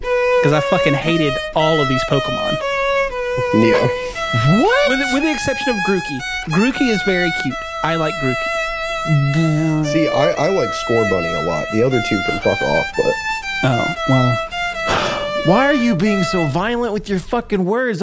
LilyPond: \new Staff \with { instrumentName = "violin" } { \time 4/4 \tempo 4 = 116 b'4 cis''4 dis''4 e''4 | dis''4 cis''4 b'2 | e''4 fis''4 gis''2 | fis''8 gis''16 a''16 fis''4. e''4.~ |
e''2. d''4 | e''2. f''4 | g''4 a''4 g''8 f''8 e''4 | f''8 e''8 d''2 e''4 | }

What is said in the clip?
Because I fucking hated all of these Pokemon. Neo. What? With, with the exception of Grookey. Grookey is very cute. I like Grookey. See, I, I like Scorbunny a lot. The other two can fuck off, but Oh, well. Why are you being so violent with your fucking words?